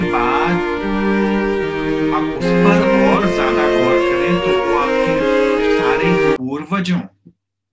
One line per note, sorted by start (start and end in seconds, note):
0.00 0.77 A#3
0.00 1.59 D4
0.00 0.80 F4
0.00 2.40 A#4
0.80 1.62 G3
0.80 2.40 G4
1.59 2.40 D#3
1.59 2.39 D#4
2.40 2.80 F3
2.40 3.20 C4
2.40 2.80 G#4
2.40 3.19 C5
2.80 3.21 G3
2.80 3.20 A#4
3.19 4.00 A3
3.19 4.41 F4
3.19 4.40 C5
3.19 3.99 D#5
3.99 4.78 A#3
3.99 4.79 C#5
4.41 4.61 F#4
4.41 5.19 A#4
4.63 4.81 F4
4.78 5.18 C4
4.78 6.21 D#4
4.78 5.58 C5
5.18 5.58 C#4
5.18 5.99 G#4
5.58 6.00 D#4
5.58 6.36 A#4
5.99 6.36 D#3
5.99 6.36 G4
6.22 6.36 C#4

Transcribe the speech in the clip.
बाद आप उस पर और ज़्यादा गौर करें तो वो आपके सारे पूर्वजों